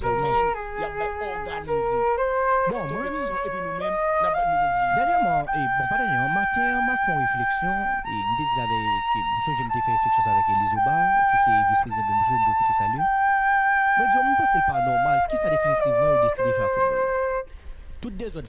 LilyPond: \new Staff \with { instrumentName = "flute" } { \time 4/4 \tempo 4 = 110 ais'4 gis'2 ais'4 | c''4 cis''2 dis''4 | f''2 g''2~ | g''2~ g''8. ais''4~ ais''16~ |
ais''4.~ ais''16 a''2 g''16~ | g''4.~ g''16 a''2 g''16~ | g''2. f''4 | dis''4 d''4 c''2 | }